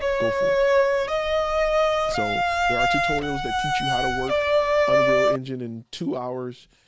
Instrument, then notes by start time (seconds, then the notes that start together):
violin
0.00 C#5
1.08 D#5
2.14 F5
3.22 F#5
4.29 D5